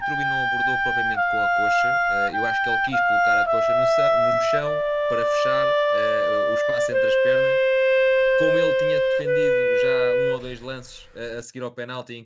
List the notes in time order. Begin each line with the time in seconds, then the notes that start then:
0.00 G5
1.15 F5
2.31 G5
2.91 F5
3.46 E5
4.62 D5
6.91 C5
9.24 B4